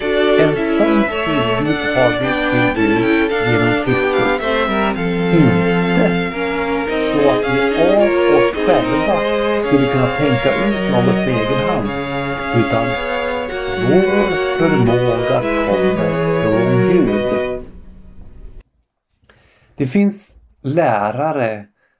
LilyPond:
<<
  \new Staff \with { instrumentName = "violin" } { \time 4/4 \tempo 4 = 109 d''4 e''2 fis''4 | g''4 a''8 g''8 f''4 g''8 f''8 | e''4 f''2.~ | f''8 dis''4 f''8 dis''8 cis''4 dis''8~ |
dis''4. f''2 dis''8~ | dis''4. f''2~ f''8~ | f''8 fis''2~ fis''8 dis''4 | e''8 dis''8 cis''2 dis''4 | }
  \new Staff \with { instrumentName = "violin" } { \time 4/4 a'4. b'8 cis''4 d''4~ | d''4 a'2 g'4 | c''8 ais'8 a'2~ a'8 ais'8~ | ais'4 gis'4. ais'4 gis'8 |
ais'8 c''4 cis''2~ cis''8~ | cis''8 c''4 cis''2~ cis''8~ | cis''4. b'8 cis''8 ais'8 b'4~ | b'2 ais'4 b'4 | }
  \new Staff \with { instrumentName = "viola" } { \time 4/4 fis'4 e'4 a'2 | d'4 e'4 d'2 | c'2.~ c'8 cis'8~ | cis'8 dis'4 cis'8 dis'8 f'4 dis'8~ |
dis'8 gis'2 ais'4.~ | ais'8 gis'2.~ gis'8~ | gis'8 fis'2.~ fis'8 | e'8 fis'8 gis'4 fis'2 | }
  \new Staff \with { instrumentName = "cello" } { \time 4/4 d'4 cis'4 a4 d'4 | b4 cis'4 d'4 b4 | a8 g8 f2~ f8 ais8~ | ais8 c'4 cis'4 ais4 c'8~ |
c'8 gis4 cis'8 c'8 ais8 gis8 fis8~ | fis8 gis4 cis4 cis'4 b8~ | b8 ais8 fis8 gis8 ais8 fis8 b8 ais8 | gis8 fis8 e4 fis4 b,4 | }
>>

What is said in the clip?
En sån tillit har vi till Gud genom Kristus. Inte så att vi av oss själva skulle kunna tänka ut något på egen hand, utan vår förmåga kommer från Gud. Det finns lärare